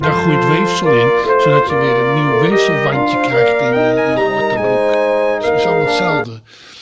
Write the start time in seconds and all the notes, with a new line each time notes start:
0.00 F3 F4 A4 C5
0.82 A#3 A#4 D5
1.24 A3 C5
1.66 A#3 A#4 D5
2.30 A3
2.50 G3 G4 D#5
2.91 D4 F4 F5
3.11 C5
3.30 A#3 A#4 D5
3.72 D#4 D#5 G5
3.96 G#5
4.15 G3 D#4 A#5
4.37 A#4
4.56 G#3 C5 G#5
5.40 A#3 A#4 F5
5.62 G#3
5.82 A#3 D4
6.05 G#4